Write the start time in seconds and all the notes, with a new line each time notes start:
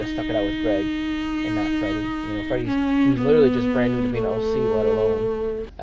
0.00 D#4
2.65 C#4
3.16 B3
4.14 A3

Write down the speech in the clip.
have stuck it out with Greg and not Freddie. You know, Freddie's he's literally just brand new to being an OC, let alone a